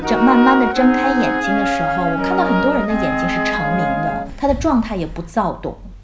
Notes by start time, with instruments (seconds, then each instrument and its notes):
0.00 bassoon D#4, clarinet F#4, oboe A#4, flute F#5
0.72 bassoon C4, clarinet D#4, oboe G#4
1.42 bassoon C#4, clarinet C#4, flute F5
2.16 bassoon F#3, oboe A#4, flute D#5
2.87 bassoon G#3, clarinet C4, oboe G#4
3.56 bassoon C#3, clarinet G#3, flute F5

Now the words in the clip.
睁慢慢的睁开眼睛的时候，我看到很多人的眼睛是成明的，他的状态也不躁动，